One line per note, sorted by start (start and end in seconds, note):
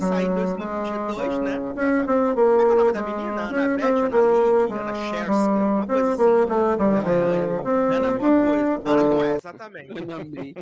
0.00 0.57 F#3
0.57 1.15 G#3
1.15 1.74 C#3
1.75 2.04 C#4
2.06 2.35 C4
2.35 2.94 A#3
2.94 3.49 G#3
3.49 3.78 C#4
3.80 4.10 C4
4.11 4.68 A#3
4.68 5.26 G#3
5.26 5.85 G3
5.88 6.17 C4
6.17 6.46 A#3
6.48 6.77 A3
6.78 7.03 G3
7.03 7.62 F3
7.64 8.20 C4
8.20 8.79 D4
8.84 9.39 D3